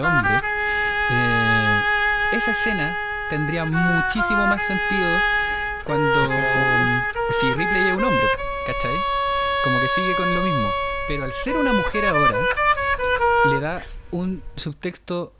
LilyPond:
\new Staff \with { instrumentName = "oboe" } { \time 4/4 \tempo 4 = 141 f'8 g'8 gis'2.~ | gis'1~ | gis'8. fis'4 f'4 gis'4~ gis'16~ | gis'4.~ gis'16 ais'4 gis'4~ gis'16~ |
gis'8. ais'4 gis'4 c''4 cis''16~ | cis''1~ | cis''2. b'4 | cis''8 d''8 b'8 d''8 cis''8 b'8 ais'4 | }